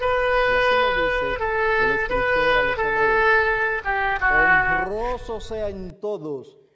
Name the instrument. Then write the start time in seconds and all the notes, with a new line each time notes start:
oboe
0.00 B4
1.39 A4
2.09 B4
2.77 A4
3.84 G4
4.20 F#4